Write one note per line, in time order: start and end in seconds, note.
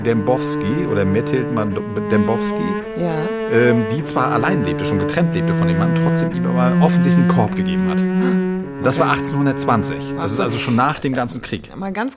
0.00 1.70 D3
1.70 2.82 G#3
2.82 3.98 A3
4.01 5.15 D3
5.15 6.30 E3
6.31 7.47 F3
7.48 8.63 F#3
8.63 10.94 C#3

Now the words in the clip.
Dembowski oder Methilde Dembowski, ja. ähm, die zwar allein lebte, schon getrennt lebte von dem Mann, trotzdem ihm aber offensichtlich einen Korb gegeben hat. Das okay. war 1820. Was das ist also schon nach dem ganzen Krieg. Mal ganz